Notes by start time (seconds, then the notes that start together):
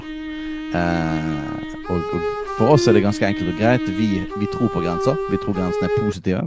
0.00 D#4
1.84 G#4
2.45 G4
2.72 F4
3.06 D#4
4.29 G4
5.54 G#4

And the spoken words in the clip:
da? Eh, og, og for oss er det ganske enkelt og greit. Vi, vi tror på grenser. Vi tror grensene er positive.